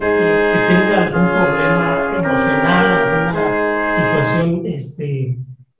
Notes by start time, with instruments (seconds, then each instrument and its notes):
0.00 tuba G#3, horn D#4, oboe G#4, trumpet C5
1.11 horn C#4, tuba C#4, oboe F4, trumpet G#4
2.22 tuba C4, oboe G4, trumpet A#4
2.76 tuba A#3
3.31 tuba G#3, horn D#4, oboe G#4, trumpet C5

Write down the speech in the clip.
eh, que tenga algún problema emocional, alguna situación, este,